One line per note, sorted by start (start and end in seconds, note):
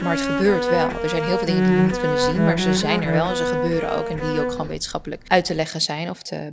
0.00 0.45 C#4
0.45 0.90 B3
0.91 1.47 A#3
1.47 1.90 F#3
1.90 2.35 B3
2.36 2.57 E3
2.57 2.80 F#3
2.80 3.03 G#3
3.03 3.26 E3
3.27 3.72 B3
3.73 4.18 A#3
4.18 4.63 B3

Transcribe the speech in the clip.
Maar het gebeurt wel. Er zijn heel veel dingen die we niet kunnen zien, maar ze zijn er wel en ze gebeuren ook en die ook gewoon wetenschappelijk uit te leggen zijn of te